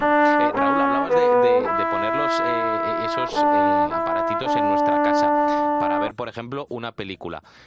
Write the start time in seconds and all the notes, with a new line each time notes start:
0.00 D4
0.54 C#4
1.08 B3
1.65 E4
3.34 D4
3.89 E4
4.44 D4